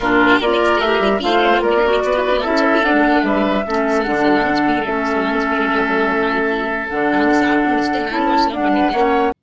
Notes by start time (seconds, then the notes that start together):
0.00 A#2 D4 F4 A#4
0.40 A#3 F4 A#4 D5
0.78 A3 G4 E5
0.99 G3
1.20 A3 F4 C5 F5
1.60 A#3 A#4 D5
1.83 F#4
2.04 B3 B4
2.40 C#4 E4 A4 E5
2.82 D4 F#5
3.23 G3 B4 E5
3.66 A3 C#4 A4
4.02 D3 D4 F#5
4.84 A3 C#4 E5
6.89 D3 D4 F#5
8.09 C#4 E4 A5
8.51 D4 F#5
8.72 B4
8.92 A#3 C#4 C#5